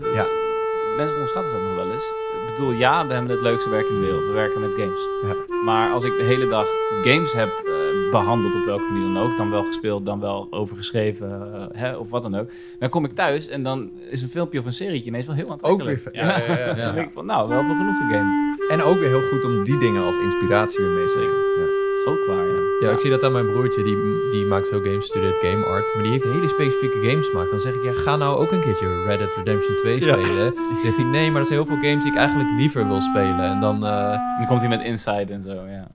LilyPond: \new Staff \with { instrumentName = "clarinet" } { \time 4/4 \tempo 4 = 55 a'2. g'4~ | g'4 f'8 g'8 a'4 g'8 f'8 | e'4 f'2.~ | f'1 |
d'4 g'4 f'4 g'4~ | g'2. a'4 | g'2 a'4 g'8 f'8 | e'4 d'4 c'4 b4 | }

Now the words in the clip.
De- Ja. de- de- mensen onderschatten dat nog wel eens. Ik bedoel, ja, we hebben het leukste werk in de wereld. We werken met games. Ja. Maar als ik de hele dag games heb eh, behandeld, op welke manier dan ook, dan wel gespeeld, dan wel overgeschreven, eh, hè, of wat dan ook, dan kom ik thuis en dan is een filmpje of een serietje ineens wel heel Ook aantrekkelijk. weer, ja, ja, ja. Ja. Dan denk ik van, nou, wel veel genoeg gegamed. En ook weer heel goed om die dingen als inspiratie weer mee te Zeker. nemen. Ja. Ook waar, ja. Ja, ik zie dat aan mijn broertje. Die, die maakt zo games, studeert game art. Maar die heeft hele specifieke games gemaakt. Dan zeg ik, ja, ga nou ook een keertje Red Dead Redemption 2 Ja. spelen. Zegt hij, nee, maar er zijn heel veel games die ik eigenlijk liever wil spelen. En dan, eh, Dan komt hij met Inside en zo, ja.